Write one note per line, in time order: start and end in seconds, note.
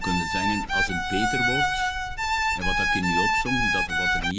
0.00 0.64 A5
0.69 0.88 G5
0.88 2.17 F#5
2.17 2.59 A5
2.61 3.02 G#5
3.02 3.45 A5
3.45 3.88 G#5
3.89 4.21 F#5
4.23 4.31 G5